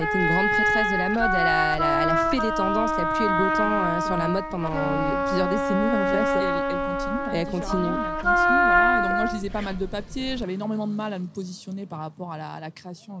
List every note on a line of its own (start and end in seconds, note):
0.00 1.18 G#4
1.18 1.76 F#4
1.76 2.35 E4
2.35 4.70 D#4
4.72 7.66 C#4
7.66 8.23 D#4
8.23 9.41 F4